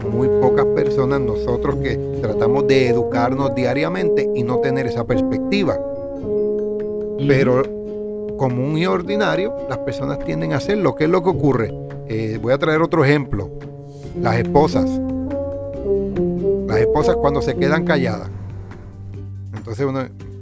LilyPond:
\new Staff \with { instrumentName = "tuba" } { \time 4/4 \tempo 4 = 106 gis2. cis4 | gis4 ais8 c'8 cis'4 gis4 | ais4 c'4 cis'4 gis4~ | gis1 |
cis'1 | cis1~ | cis4 f4 c'4 cis'4 | g8 f8 g8 a8 ais4 f4 | }